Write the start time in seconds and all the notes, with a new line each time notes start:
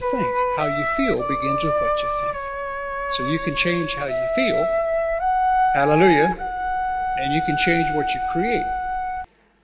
0.00 B4
0.58 E5
1.18 D5
2.32 C#5
4.06 E5
5.19 F#5
5.76 G#5
6.37 F#5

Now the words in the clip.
think. How you feel begins with what you think. So you can change how you feel. Hallelujah. And you can change what you create.